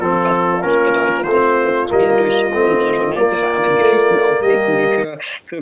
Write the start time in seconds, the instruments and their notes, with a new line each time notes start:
0.00 tuba F3, trombone C4, horn F4, trumpet A4
0.61 tuba A#3, trombone C#4, trumpet A#4
1.23 tuba A3, trumpet C5
1.30 trombone C4
1.87 tuba G3, trombone A#3, trumpet D#5
2.52 tuba A3, trombone C4
3.15 tuba A#3, trombone A#3, trumpet D5
3.78 tuba A3
4.40 tuba G3, horn G4, trumpet D#5